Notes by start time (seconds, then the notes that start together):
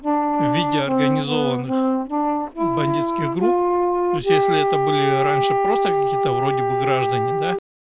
0.00 D4
0.84 C4
1.24 B3
1.65 C4
2.07 D4
2.52 E4
3.36 F4
4.21 G4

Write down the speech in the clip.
в виде организованных бандитских групп. То есть если это были раньше просто какие-то вроде бы граждане, да,